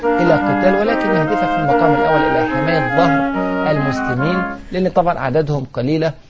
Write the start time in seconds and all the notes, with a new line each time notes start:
0.00 A#3 D4 A#4 F5
0.24 G#3
0.40 G3 G#4
0.82 C4 D#4 G4 D#5
1.05 A#3
1.26 G#3 C5 F5
1.65 A#3 D4 A#4
2.07 D#3 D#4 G5
2.46 C4 G#4 G#5
2.70 G5
2.89 C#4 F5
3.32 F#3 A#4 D#5
3.74 G#3 C4 G#4
3.95 F#4
4.16 C#3 G#3 F4 C#5